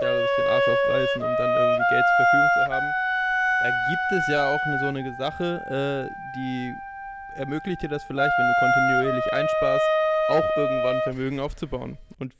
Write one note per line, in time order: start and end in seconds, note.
0.00 1.19 C#5
1.19 1.78 D#5
1.78 2.68 F5
2.70 4.92 F#5
4.92 8.17 G5
8.17 9.03 F5
9.03 11.11 D#5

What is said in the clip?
Jahre sich den Arsch aufreißen, um dann irgendwie Geld zur Verfügung zu haben, da gibt es ja auch eine, so eine Sache, äh, die ermöglicht dir das vielleicht, wenn du kontinuierlich einsparst, auch irgendwann Vermögen aufzubauen. Und